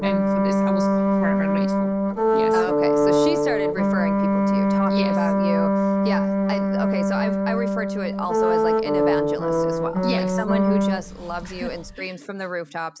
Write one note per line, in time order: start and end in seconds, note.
0.00 2.14 G3
2.15 2.65 A3
2.65 3.72 D3
3.75 8.28 G3
8.28 8.81 A3
8.83 9.37 D3
9.37 9.91 E3
9.93 10.45 F#3
10.45 10.98 G3